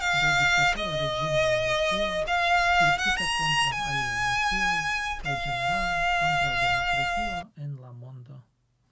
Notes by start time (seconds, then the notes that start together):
0.00 F5
0.76 D#5
2.27 F5
2.98 F#5
3.16 A#5
3.71 G#5
5.24 F5